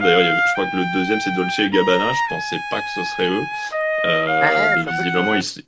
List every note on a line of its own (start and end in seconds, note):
0.00 0.55 F5
0.55 1.69 G5
1.71 2.28 A#5
2.28 3.71 G#5
3.71 4.26 D#5
4.26 4.83 F5
4.86 5.41 F#5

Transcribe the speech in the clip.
D'ailleurs, je crois que le deuxième, c'est Dolce et Gabbana. Je pensais pas que ce serait eux. Euh, ah mais visiblement, ils,